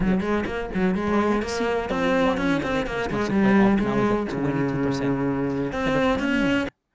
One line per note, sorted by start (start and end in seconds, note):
0.00 0.20 F#3
0.20 0.44 G#3
0.46 0.69 A#3
0.73 0.94 F#3
0.94 1.42 G#3
1.42 1.89 A#3
1.89 2.37 C4
2.37 2.61 C#4
2.62 2.86 C4
2.86 3.10 A#3
3.10 3.30 G#3
3.30 3.78 G3
3.79 4.27 G#3
4.31 5.72 C#3
5.72 6.19 C4
6.19 6.67 C#4